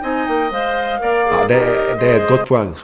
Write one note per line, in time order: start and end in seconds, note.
0.00 0.27 C4
0.00 0.49 D#4
0.00 1.00 D#5
0.00 0.26 G#5
0.26 0.50 A#3
0.26 0.50 G5
0.50 1.00 G#3
0.50 0.99 C5
0.50 1.49 F5
0.99 1.50 A#3
0.99 1.24 A#4
0.99 1.50 D5
1.25 1.50 G#4
1.49 1.98 D#3
1.49 1.97 G4
1.49 1.97 A#4
1.49 2.44 D#5
1.97 2.44 G#3
1.97 2.44 G#4
1.97 2.44 C5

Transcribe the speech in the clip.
Ja, det, det er et godt poeng.